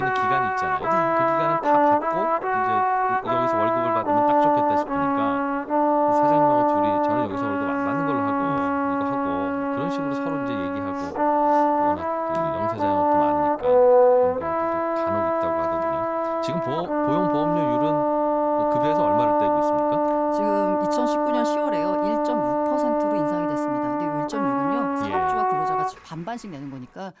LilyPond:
\new Staff \with { instrumentName = "trombone" } { \time 4/4 \tempo 4 = 74 fis'4 e'4 d'8 e'8 fis'4 | e'4 d'4 cis'4 d'4~ | d'4 cis'2.~ | cis'4.~ cis'16 d'4 e'4 d'16~ |
d'8. b4 e'2~ e'16~ | e'8. d'2.~ d'16~ | d'1~ | d'2 cis'4 fis'4 | }